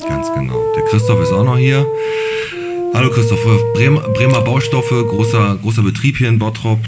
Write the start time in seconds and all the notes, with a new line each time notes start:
0.00 E4
0.50 A4
0.99 B4
1.49 A4
2.51 F4
3.01 A#4
4.01 C5
4.49 A#4